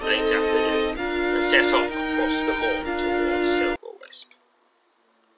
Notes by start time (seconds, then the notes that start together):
0.00 C4 D#4 A4 D#5
0.95 D4 F4 A#4 F5
1.89 D#4 G5
2.84 D4 F4 F5